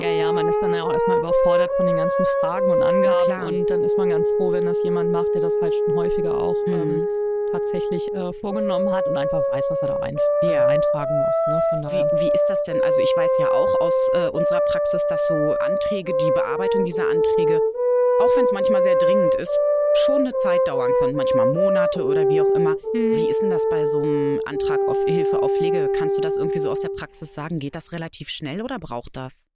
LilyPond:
\new Staff \with { instrumentName = "horn" } { \time 4/4 \tempo 4 = 71 gis'4 ais'8 c''8 cis''4 c''4 | gis'1~ | gis'2 cis''2 | d''4 e''4 d''4 c''4~ |
c''4 d''2 c''8 ais'8 | a'4 b'4 c''4 d''4 | c''8 b'8 c''8 d''8 g'4 a'4~ | a'4 g'2. | }